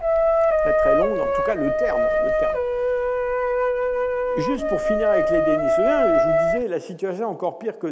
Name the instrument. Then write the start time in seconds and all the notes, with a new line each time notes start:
flute
0.00 E5
0.50 D#5
1.01 C#5
1.54 D#5
2.54 B4
4.57 D#5
5.57 E5